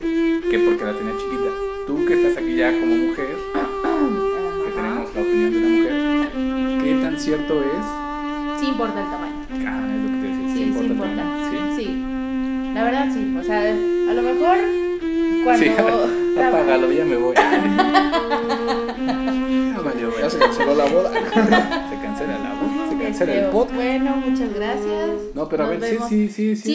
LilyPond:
\new Staff \with { instrumentName = "viola" } { \time 4/4 \tempo 4 = 76 e'8 f'8 g'4. f'8 e'4 | g'2~ g'8 f'8 e'8 d'8 | c'4 d'2. | c'2 d'4 c'4~ |
c'4 f'2 e'4 | f'2 d'4 ais4 | c'4 ais2 cis'4~ | cis'2 c'4 gis4 | }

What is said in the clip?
que porque la tenía chiquita. Tú que estás aquí ya como mujer, Ajá. que tenemos la opinión de una mujer, ¿qué tan cierto es sí importa el tamaño. Ajá, es lo que te iba a decir. Sí, ¿Sí importa el tamaño? Sí. Sí. La verdad sí. O sea, a lo mejor cuando. Sí, apágalo, ya me voy. ya. Ya se canceló la boda. Se cancela la voz, se cancela Este, el podcast. Bueno, muchas gracias. No, pero a Nos ver, sí, sí, sí, sí.